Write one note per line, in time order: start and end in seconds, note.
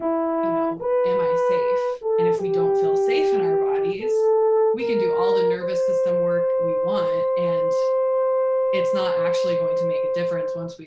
0.00 0.78 E4
0.80 2.00 B4
2.01 2.38 A4
2.38 3.98 G4
3.99 4.79 A4
4.79 5.59 A#4
5.59 10.79 C5